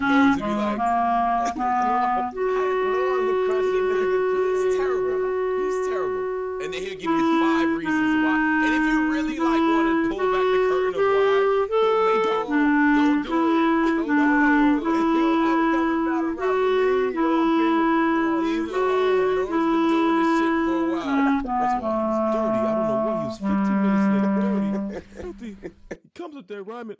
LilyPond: \new Staff \with { instrumentName = "clarinet" } { \time 4/4 \tempo 4 = 77 cis'8 gis8 ais4 b4 fis'4~ | fis'1~ | fis'4 e'4 dis'2 | e'4 fis'4 g'4 a'4 |
d'4 e'4 d'4 e'4~ | e'4 fis'4 e'2 | fis'4 e'2 cis'8 b8 | a2 g2 | }